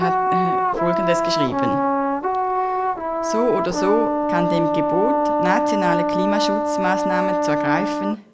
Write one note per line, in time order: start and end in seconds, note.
0.00 0.74 F#4
0.76 1.50 E4
1.50 2.22 C#4
2.22 2.96 F#4
2.96 3.70 E4
3.72 8.15 D4